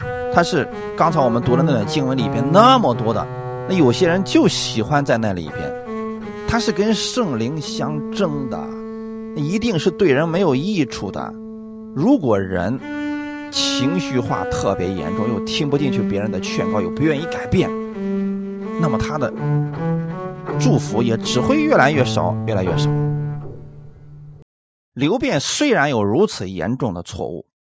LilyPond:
\new Staff \with { instrumentName = "double bass" } { \time 4/4 \tempo 4 = 82 b4 gis8 fis8 e8 dis8 cis4 | b,2.~ b,8 b8 | a8 gis2 a4.~ | a1~ |
a4. d'4 cis'4 b8~ | b8 a4 g4 a4 b8 | a8 g4 a4 d8 e8 fis8 | d8 g8 a4 a,4 d4 | }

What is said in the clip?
他是刚才我们读的那段经文里边那么多的，那有些人就喜欢在那里边，他是跟圣灵相争的，那一定是对人没有益处的。如果人，情绪化特别严重，又听不进去别人的劝告，又不愿意改变，那么他的祝福也只会越来越少，越来越少。刘辩虽然有如此严重的错误，